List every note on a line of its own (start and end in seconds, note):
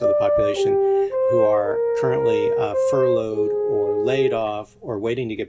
0.00 0.55 D5
0.55 1.10 G4
1.10 1.64 C5
1.64 2.71 A#4
2.71 3.26 C5
3.31 4.41 G#4